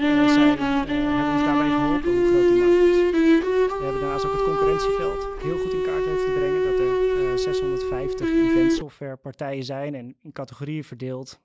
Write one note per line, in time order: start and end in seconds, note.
0.00 0.57 D4
0.57 0.85 C#4
0.88 2.01 D4
2.03 3.13 F4
3.13 3.41 E4
3.42 3.68 F#4
3.68 5.38 G4
5.41 8.21 F#4
8.21 8.78 E4